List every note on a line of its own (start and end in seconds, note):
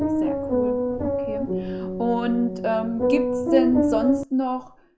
0.00 0.24 D#4
0.24 0.49 C#4
0.49 0.99 B3
1.00 1.47 C#4
1.47 2.97 F#3
3.00 3.46 B3
3.46 3.71 E4
3.74 3.98 D4
3.98 4.23 C#4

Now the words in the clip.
Sehr cool. Okay. Und ähm, gibt es denn sonst noch